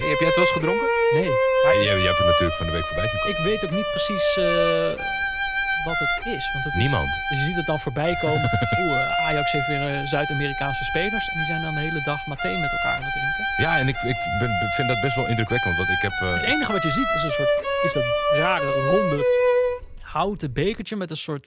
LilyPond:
\new Staff \with { instrumentName = "violin" } { \time 4/4 \tempo 4 = 97 c''4 ais'4 c''4 d''4 | dis''2 d''2 | g''4. f''8 g''2~ | g''4 f''2. |
g''1 | f''4 g''4. f''4.~ | f''4 g''4 fis''4 e''4 | d''8 cis''8 d''4 cis''4 b'4 | }